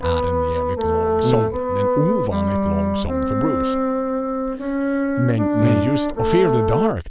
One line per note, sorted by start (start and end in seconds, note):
0.00 0.76 B3
0.76 1.50 A3
1.50 2.27 B3
2.30 3.06 G3
3.06 4.58 C4
4.58 5.35 C#4
5.36 6.13 D4
6.15 6.91 A3